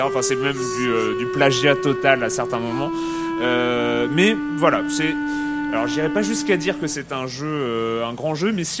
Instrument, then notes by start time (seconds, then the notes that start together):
clarinet
0.00 G4
0.53 F#4
2.66 E4
3.73 D4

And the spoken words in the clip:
Enfin, c'est même du, euh, du plagiat total à certains moments. Euh, mais voilà, c'est alors j'irai pas jusqu'à dire que c'est un jeu, euh, un grand jeu, mais si